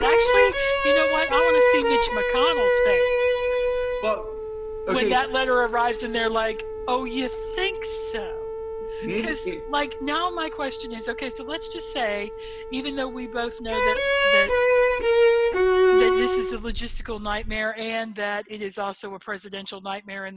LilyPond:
\new Staff \with { instrumentName = "violin" } { \time 4/4 \tempo 4 = 116 ais'8 b'8 cis''4. b'4 ais'8 | b'1 | a'1~ | a'1~ |
a'1~ | a'1~ | a'2~ a'8 b'8 cis''4 | b'4 ais'4 fis'2 | }